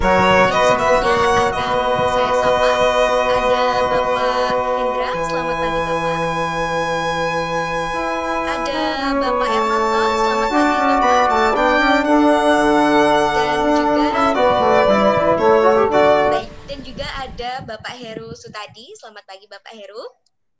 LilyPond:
<<
  \new Staff \with { instrumentName = "violin" } { \time 4/4 \tempo 4 = 117 cis''4 dis''8 e''8 fis''4 dis''4~ | dis''1~ | dis''2 gis''2~ | gis''1~ |
gis''2~ gis''8 a''4.~ | a''4. b''8 a''8 g''4 fis''8~ | fis''2.~ fis''8 e''8 | d''2 cis''4 d''4 | }
  \new Staff \with { instrumentName = "saxophone" } { \time 4/4 ais'4 b'4 cis''4 b'4~ | b'1~ | b'1~ | b'1~ |
b'4. cis''2~ cis''8~ | cis''8 d''2. a'8~ | a'1 | b'2 a'2 | }
  \new Staff \with { instrumentName = "trombone" } { \time 4/4 fis'1~ | fis'1~ | fis'2 e'2~ | e'1~ |
e'1~ | e'8 fis'2 d'4.~ | d'2.~ d'8 e'8 | fis'4 e'4. fis'16 g'16 fis'4 | }
  \new Staff \with { instrumentName = "bassoon" } { \time 4/4 fis4 b4 ais4 b4~ | b1~ | b2 e2~ | e2.~ e8 e'8~ |
e'4 dis'8 cis'8 b8 a4.~ | a8 d'8 cis'8 b8 a8 b8 cis'8 d'8~ | d'8 d2 d'4 cis'8 | b8 a8 g8 e8 a4 d4 | }
>>